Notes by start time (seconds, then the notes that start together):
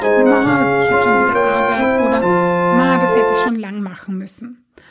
0.00 G#3 D#4 C5 G#5
0.25 F#5
0.44 C#3 C#4 G#4 F5
0.91 C#4 F4
1.11 C4
1.31 A#3 C#5 G5
1.76 C4 E4 C5
1.98 G#5
2.21 F3 F4 A5
3.07 A3